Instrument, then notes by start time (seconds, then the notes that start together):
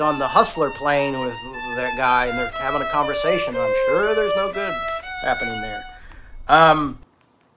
violin
0.00 A5
0.53 A#5
1.53 A5
2.01 G5
2.26 F5
2.52 E5
3.01 D5
3.52 C5
4.02 D5
4.53 E5
5.02 F#5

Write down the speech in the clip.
on the Hustler plane with that guy, and they're having a conversation. I'm sure there's no good happening there. Um,